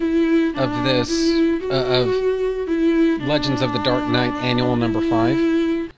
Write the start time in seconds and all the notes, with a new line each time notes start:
0.00 E4
0.54 D4
1.08 E4
1.60 F#4
2.67 E4
3.19 D4
4.80 E4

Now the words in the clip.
of this uh, of Legends of the Dark Knight Annual Number Five.